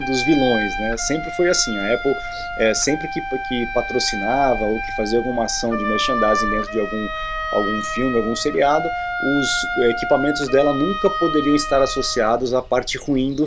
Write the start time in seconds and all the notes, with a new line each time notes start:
0.00 G5
0.97 F5
2.86 G5
5.71 D5
6.66 D#5
8.60 F5
10.46 D#5